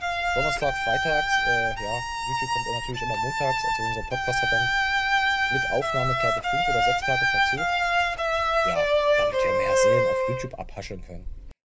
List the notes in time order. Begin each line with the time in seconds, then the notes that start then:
0.00 F5
0.61 G5
1.76 A#5
2.94 A5
4.10 G5
5.81 E5
6.43 F5
7.01 G5
7.57 F5
8.17 E5
8.75 D5
9.32 C5